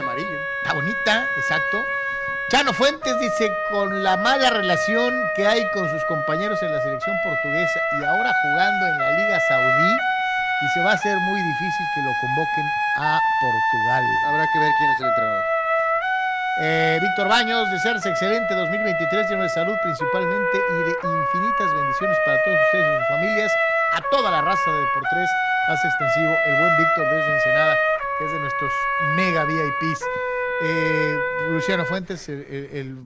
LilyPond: \new Staff \with { instrumentName = "trumpet" } { \time 4/4 \tempo 4 = 60 cis''2. dis''4~ | dis''2. e''4 | fis''4 e''4 fis''4 gis''4~ | gis''4 a''2 e''4 |
fis''2 e''2 | b'4 cis''4 dis''4 e''4 | cis''4 fis''4 e''4 dis''4 | cis''2 b'2 | }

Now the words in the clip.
amarillo. Está bonita, exacto. Chano Fuentes dice, con la mala relación que hay con sus compañeros en la selección portuguesa y ahora jugando en la Liga Saudí, Dice, va a ser muy difícil que lo convoquen a Portugal. Habrá que ver quién es el entrenador. Eh, Víctor Baños, desearles excelente 2023, lleno de salud principalmente y de infinitas bendiciones para todos ustedes y sus familias. A toda la raza de por tres hace extensivo el buen Víctor desde Ensenada, que es de nuestros mega VIPs. Eh, Luciano Fuentes, el,